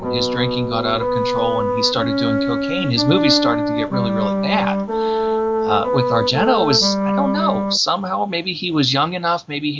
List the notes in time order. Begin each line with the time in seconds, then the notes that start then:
0.00 B2
0.97 B3
1.96 C#4
2.95 D4
3.90 G3
4.86 A3
5.81 B3
6.33 A3
6.80 G3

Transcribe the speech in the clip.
when his drinking got out of control and he started doing cocaine, his movies started to get really, really bad. Uh, with Argento, was I don't know somehow maybe he was young enough, maybe he